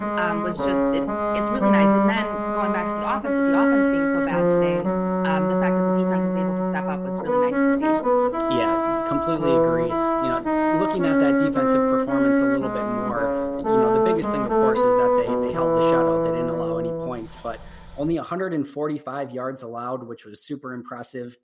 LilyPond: \new Staff \with { instrumentName = "bassoon" } { \time 4/4 \tempo 4 = 112 gis4 cis4 gis4 g4 | gis2 cis'2 | f4 fis2.~ | fis4. b8 cis'8 dis'8 b8 e'8~ |
e'4. e4 e'4 dis'8~ | dis'8 cis'4 c'4 cis'4 gis8~ | gis8 cis4 a4 gis8 a8 b8~ | b8 b,8 e2. | }